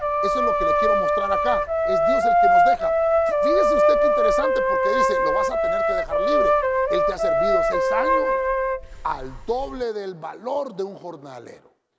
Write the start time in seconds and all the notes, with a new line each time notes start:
0.00 D5
1.66 E5
2.20 F5
2.78 E5
3.31 D5
4.41 C5
5.50 E5
6.10 D5
6.62 C5
6.86 D5
7.17 E5
7.71 C5